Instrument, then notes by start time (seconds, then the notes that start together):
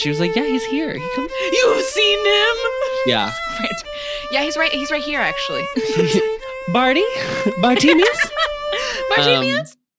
violin
0.00 A4
0.96 B4
1.28 C5
1.91 D5
2.56 C5
3.18 E5
3.85 D5
5.12 C#5
5.75 A4
6.39 C5
7.98 D5
8.13 E5
8.29 D5
8.94 C5